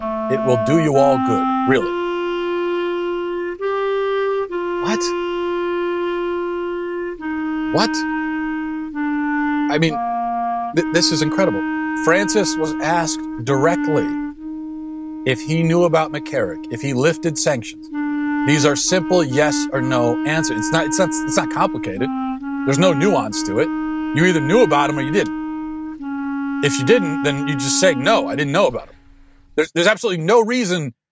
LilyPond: \new Staff \with { instrumentName = "clarinet" } { \time 4/4 \tempo 4 = 67 a4 c'4 f'2 | g'4 f'2. | dis'2 d'4 ais4 | dis'2. d'4 |
dis'1 | d'4 dis'8 d'8 dis'2~ | dis'8 c'8 cis'4 dis'2~ | dis'4 cis'2. | }